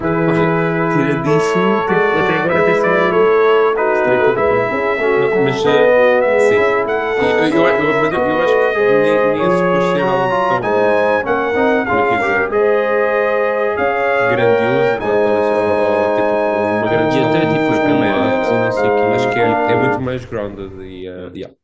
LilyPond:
<<
  \new Staff \with { instrumentName = "trumpet" } { \time 4/4 \tempo 4 = 96 b'2 cis''4 d''4 | e''8 d''8 cis''4 b'4 e''4~ | e''4 dis''4 e''4 fis''4 | e''4 dis''2 cis''4 |
ais''4 gis''4 fis''4 f''4 | dis''2 f''4 g''4 | gis''2. g''4~ | g''2 f''2 | }
  \new Staff \with { instrumentName = "horn" } { \time 4/4 gis'2 a'2 | b'4 a'4 fis'4 b'8 gis'8 | fis'8 a'4 fis'8 gis'4 a'4 | gis'8 ais'8 b'4 c''4 cis''4~ |
cis''4 c''4 ais'4 gis'8 ais'8 | c''2 cis''2 | c''2. ais'4~ | ais'4 c''2 ais'8 gis'8 | }
  \new Staff \with { instrumentName = "trombone" } { \time 4/4 e'2. fis'4 | e'2 dis'4 e'4 | cis'8 fis8 b4. e'4 dis'8 | e'4 fis'4 gis'2 |
fis'8 f'8 dis'4 cis'8 dis'8 f'8 g'8 | gis'2. ais'4 | dis'1~ | dis'2. d'4 | }
  \new Staff \with { instrumentName = "tuba" } { \time 4/4 e2 a4 gis8 fis8 | gis4 a4. b16 a16 gis8 cis'8 | a4 b4 gis8 cis'8 a8 b8 | cis'4 b8 a8 gis4 f4 |
fis4 gis4 ais8 c'8 cis'4 | gis2 cis'4 ais4 | gis2. dis4 | dis'8 d'8 c'8 ais8 gis4 ais4 | }
>>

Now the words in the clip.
pá, yeah. tirando isso, tipo, até agora tem sido straight to the point. Não, mas eh, sim, eu, eu, eu- mas eu, eu acho que nem, nem é suposto ser algo tão, como é que é dizer, grandioso, vá, talvez, ou, ou, tipo uma grande E escala até tipo os combates e não sei quê. Acho que é, tipo, é muito mais grounded e eh, Yeah.